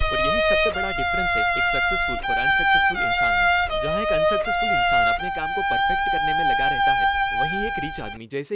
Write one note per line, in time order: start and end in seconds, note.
0.00 0.71 D#5
0.73 2.21 F5
2.22 2.95 G5
2.95 3.68 F5
3.69 4.43 D#5
4.44 5.18 F5
5.18 8.14 G5